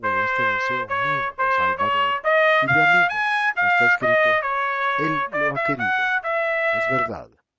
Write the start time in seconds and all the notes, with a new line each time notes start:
0.03 C5
0.88 C#5
1.37 C5
1.77 C#5
2.24 D#5
2.67 F5
3.09 G#5
3.56 F5
4.01 D#5
4.42 C#5
5.32 D5
5.55 E5
5.78 F#5
6.23 E5